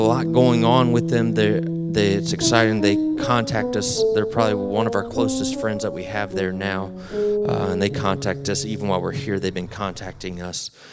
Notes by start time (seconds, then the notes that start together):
0.00 E3
2.40 E4
2.76 D#4
3.18 C#4
3.57 B3
3.94 A3
4.35 B3
4.73 A#3
5.15 C4
5.52 C#4
6.30 F#3
7.11 G#3
7.89 C#3